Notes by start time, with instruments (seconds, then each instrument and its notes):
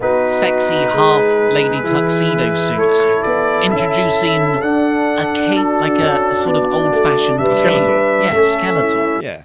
0.00 tuba B3, trombone D#4, horn F#4, trumpet B4
0.92 tuba G#3, horn G#4
1.83 tuba E3, trombone E4
2.75 tuba A3, horn A4, trumpet C#5
3.22 tuba B3, trumpet D5
3.70 tuba C#4, trumpet E5
4.61 tuba D4, trombone D4, trumpet F#5
5.55 horn F#4, trumpet A4
6.01 tuba C#4
6.46 tuba B3, trumpet D5
6.92 tuba A3
7.37 tuba G3, horn B4, trumpet E5
8.30 tuba A3, trombone C#4, horn A4
8.78 horn E4